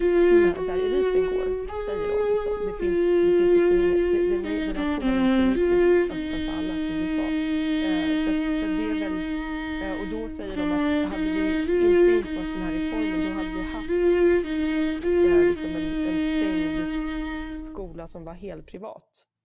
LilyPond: \new Staff \with { instrumentName = "viola" } { \time 4/4 \tempo 4 = 108 f'4 fis'2 gis'4~ | gis'4 f'2. | dis'8 d'8 c'4 f'4 dis'4~ | dis'1~ |
dis'2. d'4 | dis'4 f'4 dis'2~ | dis'4 f'4 dis'4 f'4 | dis'1 | }